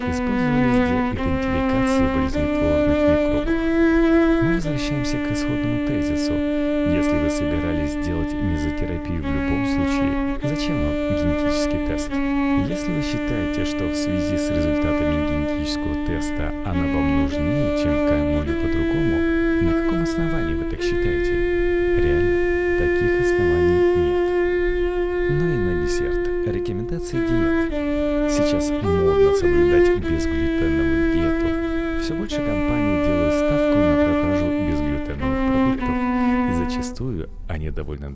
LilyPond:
\new Staff \with { instrumentName = "viola" } { \time 4/4 \tempo 4 = 52 b4 c'4 d'4 e'4 | d'1 | cis'4 d'4. cis'8 d'4~ | d'2~ d'8 cis'8 d'4 |
e'2 f'2~ | f'2.~ f'8 e'8 | d'4 g'8 f'8 e'2 | d'2~ d'8 c'8 b4 | }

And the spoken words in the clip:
использовались для идентификации болезнетворных микробов. Мы возвращаемся к исходному тезису. Если вы собирались сделать мезотерапию в любом случае, зачем вам генетический тест? Если вы считаете, что в связи с результатами генетического теста она вам нужнее, чем кому-либо другому– на каком основании вы так считаете? Реально, таких оснований нет. Но и на десерт. Рекомендации диет. Сейчас модно соблюдать безглютеновую диету. Все больше компаний делают ставку на продажу безглютеновых продуктов, и зачастую они довольно